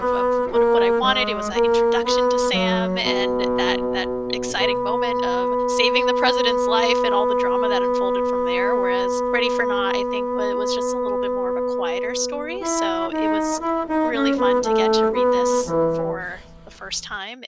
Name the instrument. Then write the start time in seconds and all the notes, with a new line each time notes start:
bassoon
0.00 B3
0.52 A#3
1.02 G#3
1.53 A#3
2.04 B3
2.52 F#3
3.01 B2
4.56 B3
12.59 E4
13.10 D#4
13.60 E4
13.88 D#4
14.13 C#4
14.37 B3
14.63 A3
15.12 B3
15.66 E3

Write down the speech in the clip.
of, of what what I wanted. It was that introduction to Sam and that that exciting moment of saving the president's life and all the drama that unfolded from there. Whereas Ready for Not, I think was was just a little bit more of a quieter story. So it was really fun to get to read this for the first time